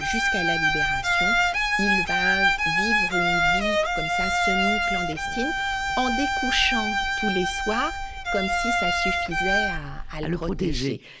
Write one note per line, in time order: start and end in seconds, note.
0.00 1.03 G5
1.03 1.54 F5
1.54 2.05 G#5
2.07 2.58 G5
2.58 3.10 G#5
3.11 3.60 F5
3.60 3.85 D#5
3.85 5.14 F5
5.16 8.24 G5
8.24 9.28 F5
9.30 9.82 G5